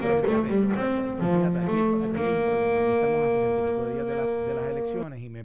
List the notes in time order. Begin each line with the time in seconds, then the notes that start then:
0.00 A#3
0.26 A3
0.48 G3
0.76 C4
1.19 F3
1.66 A3
2.15 A#3